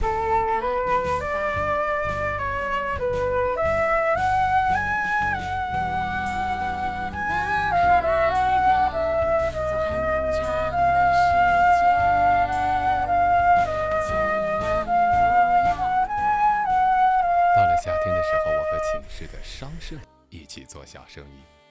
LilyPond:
\new Staff \with { instrumentName = "flute" } { \time 4/4 \tempo 4 = 101 a'4 b'4 d''2 | cis''4 b'4 e''4 fis''4 | gis''4 fis''2. | gis''4 f''8 e''8 fis''4 e''4 |
dis''2 f''2~ | f''4 fis''4 f''4 dis''4~ | dis''4 f''4. fis''8 gis''4 | fis''4 f''4 dis''2 | }